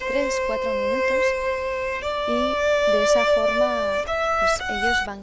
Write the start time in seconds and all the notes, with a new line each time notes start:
0.00 C5
2.02 D5
4.07 E5
4.59 F#5